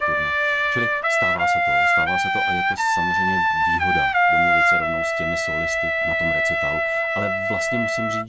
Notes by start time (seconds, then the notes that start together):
0.00 D5
1.03 E5
1.38 F5
2.06 G5
2.77 A5
3.79 G5
4.14 F5
4.81 E5